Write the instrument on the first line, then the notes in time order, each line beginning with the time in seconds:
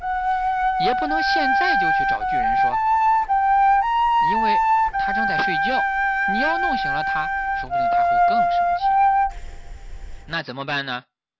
flute
0.00 F#5
1.07 G5
2.18 F#5
2.42 G5
2.70 A5
3.28 G5
3.81 A#5
4.34 A5
4.92 G5
7.69 F5
8.77 G5